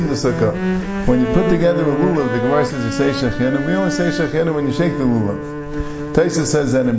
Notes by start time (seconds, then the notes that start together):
0.00 D3
0.27 E3
0.53 F#3
0.84 G3
1.07 A3
1.61 D3
2.16 B3
2.70 C#4
3.24 D4
4.34 D3